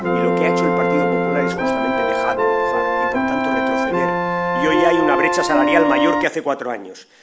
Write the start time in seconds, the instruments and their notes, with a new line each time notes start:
0.00 tuba F3, trombone C4, horn A4, trumpet F5
1.55 tuba C4, trombone E4, horn C5, trumpet G5
1.96 tuba A#3
2.35 tuba A3, trombone F4, trumpet A5
2.71 tuba A#3
3.12 tuba C4, trombone E4, trumpet G5
3.89 tuba F3, trombone F4, trumpet A5
4.72 tuba F4
5.47 tuba D4, horn D5, trumpet A#5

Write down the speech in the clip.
Y lo que ha hecho el Partido Popular es justamente dejar de empujar y, por tanto, retroceder. Y hoy hay una brecha salarial mayor que hace cuatro años.